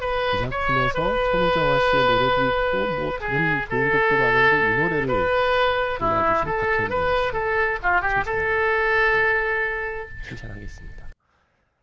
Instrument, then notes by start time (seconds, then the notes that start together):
oboe
0.00 B4
0.51 C#5
0.93 B4
3.20 G#4
3.70 A4
5.08 B4
5.99 E4
6.45 A4
6.89 B4
7.32 A4
7.82 F4
8.01 G4
8.25 A4